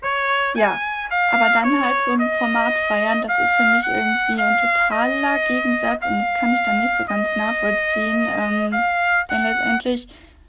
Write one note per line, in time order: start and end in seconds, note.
0.02 0.55 C#5
0.55 1.09 G#5
1.10 1.63 F5
1.63 2.17 C#5
2.18 3.27 D#5
3.28 3.82 F5
3.82 4.36 F#5
4.37 4.90 F5
4.90 5.99 D#5
6.01 7.07 F5
7.07 8.71 D#5
8.71 9.26 F5
9.29 9.80 F#5